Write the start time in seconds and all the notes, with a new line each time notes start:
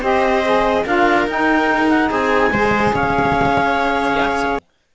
0.00 C4 G4 C5 D#5
0.44 G#4
0.84 D4 F4 A#4 F5
1.26 D#4 G5
1.89 F#5
2.09 C4 G#4 G#5
2.51 G#3 G#4 C5
2.93 C#4 C#5 F5